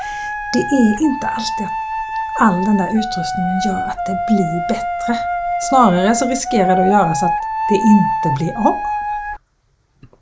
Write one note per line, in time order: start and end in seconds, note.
0.00 0.98 G#5
1.02 2.95 A5
2.95 3.93 F#5
3.95 6.41 F5
6.42 6.90 F#5
6.90 7.39 G#5
7.39 8.37 A5
8.38 9.36 G#5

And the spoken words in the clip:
det är inte alltid att all den där utrustningen gör att det blir bättre. Snarare så riskerar det att göra så att det inte blir av.